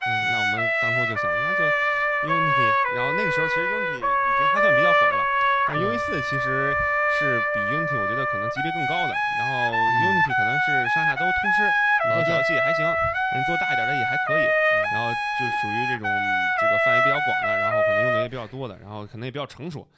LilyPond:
\new Staff \with { instrumentName = "trumpet" } { \time 4/4 \tempo 4 = 105 fis''4 e''4 d''2 | cis''4 b'2 cis''4 | d''4 cis''4 d''2~ | d''2. fis''4 |
gis''4 a''4 fis''4 gis''8 fis''8 | gis''4 e''2 fis''4~ | fis''4 dis''4 gis''2 | fis''4 e''4 fis''8 e''8 dis''4 | }